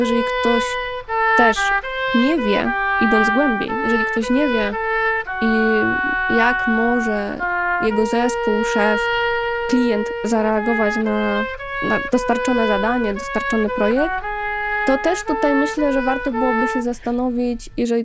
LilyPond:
\new Staff \with { instrumentName = "oboe" } { \time 4/4 \tempo 4 = 114 b'2 a'4 g'8 c''8~ | c''8 b'8 g'2 a'4 | b'4 a'4 fis'2~ | fis'2 f'4 ais'4~ |
ais'1 | gis'4 c''4 cis''4 b'4~ | b'4 cis''4 b'8 fis'8 gis'4~ | gis'4 a'4 b'4 a'4 | }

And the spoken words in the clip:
jeżeli ktoś też nie wie, idąc głębiej, jeżeli ktoś nie wie, i jak może jego zespół, szef, klient zareagować na, na dostarczone zadanie, dostarczony projekt, to też tutaj myślę, że warto byłoby się zastanowić, jeżeli